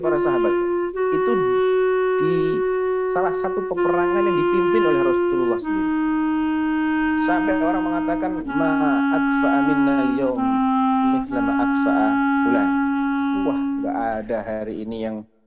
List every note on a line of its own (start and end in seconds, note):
0.00 0.92 F4
0.92 3.74 F#4
3.74 5.61 F4
5.61 8.42 D#4
8.45 10.32 C#4
10.32 11.26 C4
11.27 14.08 C#4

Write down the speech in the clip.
para sahabat. Itu di salah satu peperangan yang dipimpin oleh Rasulullah sendiri. Sampai orang mengatakan ma akfa'a minna al-yawm mithla ma akfa'a fulan. Wah, nggak ada hari ini yang